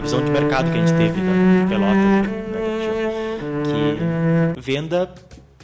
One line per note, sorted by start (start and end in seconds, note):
0.01 0.57 D3
0.58 1.14 E3
1.15 1.67 F#3
1.67 2.24 G3
2.26 3.39 A3
3.40 3.97 D3
3.98 4.54 E3